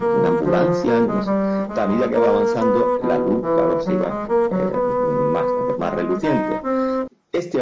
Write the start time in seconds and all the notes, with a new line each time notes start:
0.00 A#3
0.44 F3
0.86 A#3
1.07 G#3
1.25 G3
1.67 G#3
2.14 A#3
2.58 B3
2.99 B2
3.42 E3
3.85 F#3
4.08 G#3
4.28 A#3
4.51 F#3
4.71 B3
5.78 G#3
6.21 D#4
6.63 C4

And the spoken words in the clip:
una ambulancia, no sé. A medida que va avanzando, la luz, claro, se iba eh, más, más reluciente. Este